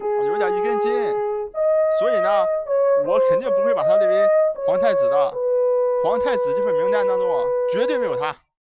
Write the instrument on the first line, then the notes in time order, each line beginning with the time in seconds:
horn
0.00 G#4
1.54 D#5
2.66 C#5
3.04 C5
3.43 C#5
3.78 D#5
4.55 C#5
5.32 B4